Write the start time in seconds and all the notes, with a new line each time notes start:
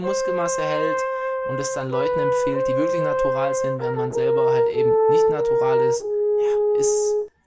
0.02 C5
1.91 B4
2.53 C5
3.80 A#4
3.95 A4
4.12 A#4
4.73 A4
5.36 A#4
6.00 G#4